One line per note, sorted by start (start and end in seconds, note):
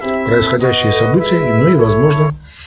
0.00 0.60 C4
0.00 0.58 E4
0.00 0.30 G4
0.00 0.58 E5
0.34 0.59 A4
0.59 0.88 B3
0.59 1.17 F#4
0.59 1.75 B4
0.59 1.17 D#5
0.88 1.17 A3
1.17 1.75 G#3
1.17 2.30 E4
1.17 1.77 E5
1.75 2.30 A3
1.75 2.30 A4
1.75 2.30 C#5